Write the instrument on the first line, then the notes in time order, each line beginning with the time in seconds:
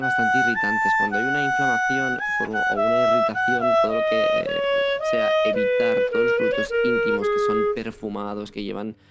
clarinet
0.00 F#5
0.54 A5
1.10 F#5
2.19 G#5
2.52 F#5
2.76 E5
3.33 F#5
3.60 E5
3.88 D#5
4.45 C#5
4.99 D#5
5.54 B4
6.11 A#4
6.38 B4
6.52 C#5
6.69 A#4
7.19 G#4